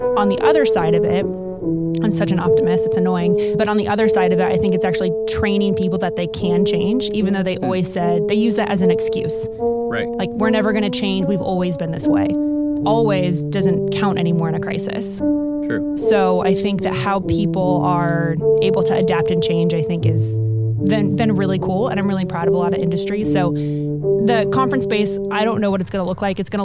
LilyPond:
\new Staff \with { instrumentName = "tuba" } { \time 4/4 \tempo 4 = 75 b8 a8 gis8 fis8 e4 a4 | gis4 a2. | gis4 fis4 gis4 a4 | ais4 b4 cis'4 d'4 |
d4 g2 d'4 | a8 g8 fis8 e8 d4 a4~ | a4 a,4 d4 fis4 | g4 d4 g2 | }